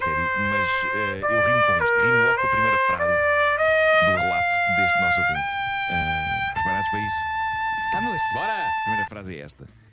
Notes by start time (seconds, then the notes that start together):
0.00 C5
1.22 D5
1.80 A#4
2.37 C5
2.98 D5
3.58 D#5
4.17 F5
5.34 G5
6.55 A5